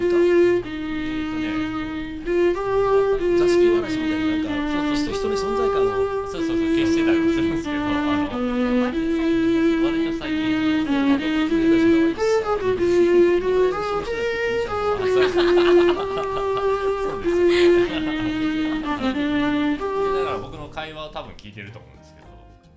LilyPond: \new Staff \with { instrumentName = "viola" } { \time 4/4 \tempo 4 = 94 f'4 dis'2~ dis'8 f'8 | g'4 f'4 dis'4 d'4 | g'2 e'2 | d'4 b4 e'2 |
dis'4 cis'8 dis'8 e'4 a'8 gis'16 fis'16 | f'4 fis'8 gis'8 ais'4 gis'8 fis'8 | f'4 g'2 f'4 | dis'4. d'16 c'16 d'4 g'4 | }